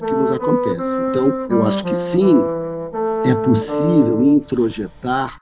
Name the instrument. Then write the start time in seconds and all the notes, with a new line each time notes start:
bassoon
0.00 A3
0.38 B3
0.77 C4
1.48 G3
1.82 F3
2.19 E3
2.91 A3
3.66 D3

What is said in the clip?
que nos acontecem. Então, eu acho que sim, é possível introjetar